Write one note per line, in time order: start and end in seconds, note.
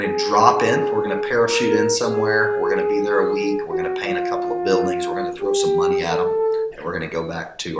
0.00 1.35 G#4
1.37 2.01 A#4
2.01 3.70 G#4
3.70 4.03 F#4
4.03 5.38 F4
5.39 6.07 G4
6.08 6.75 A4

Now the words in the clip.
gonna drop in, we're gonna parachute in somewhere, we're gonna be there a week, we're gonna paint a couple of buildings, we're gonna throw some money at them, and we're gonna go back to